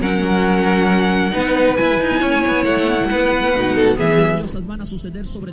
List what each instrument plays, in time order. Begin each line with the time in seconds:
0.00 cello F#3, viola C#4, violin A#4 F#5
1.31 cello B3, viola D#4, violin B4
1.76 viola E4, cello E4, violin G#5
2.01 cello D#4
2.19 cello C#4, violin C#5
2.47 cello B3
2.64 cello A3, violin F#5
3.10 cello B3, violin B4
3.54 cello B2, viola D#4
3.74 violin A4
3.94 cello E3, viola B3, violin G#4 E5